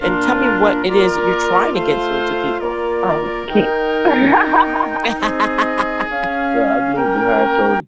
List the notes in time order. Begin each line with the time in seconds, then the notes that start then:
0.00 A#2 D4 F4 A#4
0.86 A#3 F4 A#4 D5
1.73 A3 C5 F5
2.59 A#3 A#4 D5
3.47 D#3 D#4 G5
4.36 D#4
5.20 C4 G#4 D#5
6.10 C#4 F5
6.95 A#3 A#4 G5